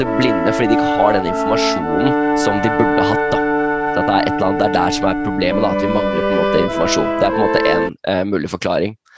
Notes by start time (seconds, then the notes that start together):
0.00 C#4 E4 A4 E5
0.62 D4 F#5
1.24 A3 C#4 E5
1.81 D3 D4 F#5
5.48 G3 B4 D5
6.09 G4
6.67 G#3 E4 E5
7.27 A3 A4 C5